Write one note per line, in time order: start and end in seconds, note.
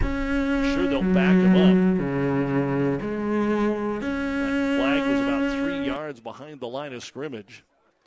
0.01 1.00 C#4
1.00 1.99 F#3
1.99 2.99 C#3
3.01 4.00 G#3
4.00 5.96 C#4